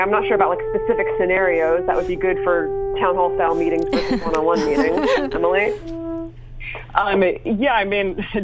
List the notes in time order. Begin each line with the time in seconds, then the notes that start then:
0.00 G4
0.52 A4
1.35 G4
1.59 F#4
2.14 G4
4.24 A4
5.00 G#4
5.14 F#4
5.27 G#4
5.79 E4